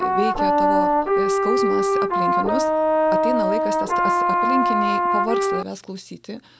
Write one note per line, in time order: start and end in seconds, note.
0.00 0.35 F#4
0.37 1.06 D4
1.06 2.10 G4
2.10 2.45 F4
2.46 3.88 D#4
3.89 5.27 F4
5.27 5.63 G4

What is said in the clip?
veikia tavo skausmas aplinkinius ateina laikas, tas aplinkiniai pavargsta tavęs klausyti,